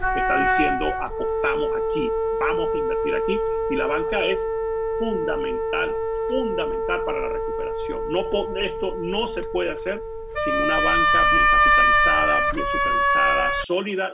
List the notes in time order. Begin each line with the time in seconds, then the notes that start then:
0.00 F#4
1.09 A4
10.34 D5
12.56 C#5